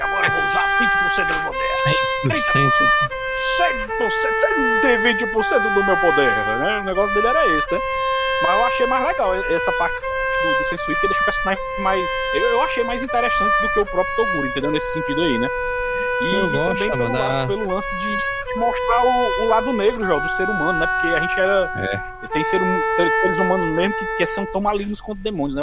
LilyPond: \new Staff \with { instrumentName = "oboe" } { \time 4/4 \tempo 4 = 78 g'2 c''4 d''4 | c''4 a'2 g'4~ | g'4 d''4 c''2 | b'4 c''4 d''4 c''4~ |
c''4 d''4 cis''4 b'4~ | b'2. cis''4 | b'2 fis'2~ | fis'4 a'2. | }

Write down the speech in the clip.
Agora eu vou usar 20% do meu poder. 100%. 100%, 120% do meu poder, né? O negócio dele era esse, né? Mas eu achei mais legal essa parte do, do Sensui, porque deixa o personagem mais. Eu, eu achei mais interessante do que o próprio Toguro, entendeu? Nesse sentido aí, né? E, Eu e gosto, também pelo, lado- pelo lance de mostrar o, o lado negro, João, do ser humano, né? Porque a gente era. É. Tem ser, seres humanos mesmo que, que são tão malignos quanto demônios, né?